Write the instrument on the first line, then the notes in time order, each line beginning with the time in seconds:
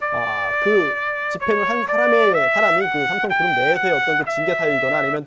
trumpet
0.01 D5
1.40 C#5
1.87 D5
2.34 E5
2.80 F#5
3.29 G5
3.75 F#5
4.25 E5